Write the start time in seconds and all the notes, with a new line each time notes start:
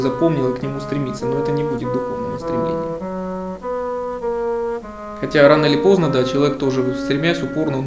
0.00 B3
0.61 G#3
1.20 A#3
1.82 B3
2.39 E3
2.99 F#3
3.60 B3
4.20 A#3
4.81 G#3
5.42 A#3
5.98 C4
6.60 C#4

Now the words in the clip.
запомнил и к нему стремится, но это не будет духовным устремлением. Хотя рано или поздно, да, человек тоже, стремясь упорно, он